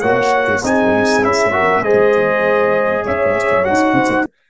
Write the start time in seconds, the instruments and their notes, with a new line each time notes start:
0.00 tuba A#3, trombone F#4, horn C#5, trumpet F#5
0.62 tuba C4, trombone D#4, horn G#4, trumpet G#5
1.21 tuba C#4, trombone E4, trumpet E5
1.52 trombone F#4, horn A#4
1.81 tuba G#3, trombone G#4, horn C5, trumpet D#5
3.04 tuba C#4, horn C#5, trumpet E5
3.64 tuba D#4, trombone F#4, trumpet F#5
3.94 horn C5